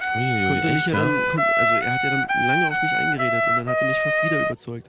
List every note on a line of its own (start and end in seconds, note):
0.00 0.90 F#5
0.92 1.37 B4
1.37 1.81 E5
1.81 2.26 F#5
2.28 2.70 G5
2.70 3.15 F#5
3.17 3.63 E5
3.66 4.53 D#5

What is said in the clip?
Uiuiui, konnte mich echt, ja, ja? dann, kon- also er hat ja dann lange auf mich eingeredet und dann hat er mich fast wieder überzeugt.